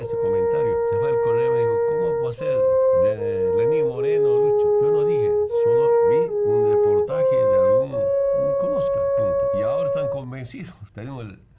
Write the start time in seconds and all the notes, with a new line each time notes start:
0.00 A#4
2.38 C5
3.17 A#4
3.94 G#4
5.49 A#4
6.27 G#4
7.08 C5
7.90 C#5